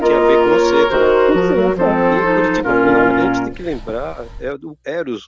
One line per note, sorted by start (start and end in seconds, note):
0.00 0.88 A#3
0.00 0.87 F4
0.00 1.74 A#4
0.00 0.44 D#5
0.48 0.89 C#5
0.89 1.33 D#3
0.89 1.76 F#4
0.89 1.31 C5
1.31 1.55 F3
1.31 1.75 A#4
1.55 1.75 F#3
1.75 2.62 F3
1.75 2.20 C4
1.75 2.63 A4
1.75 2.63 C5
2.22 2.63 D#4
2.63 3.52 A#2
2.63 3.50 C#4
2.63 3.50 F4
2.63 3.50 A#4